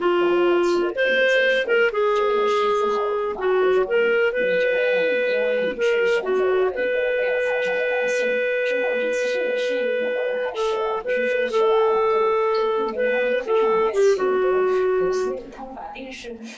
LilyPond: \new Staff \with { instrumentName = "clarinet" } { \time 4/4 \tempo 4 = 125 f'2 c''4. ais'8 | gis'2. fis'4 | ais'4 b'2. | ais'4 fis'4 b'2~ |
b'1~ | b'2 a'4 b'4 | a'2. b'4 | a'4 g'8 fis'2~ fis'8 | }